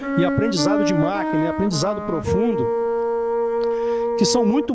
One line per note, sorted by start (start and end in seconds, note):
0.00 0.55 C#4
0.55 1.12 D4
1.13 1.70 D#4
1.70 2.24 G#3
2.24 4.67 A#3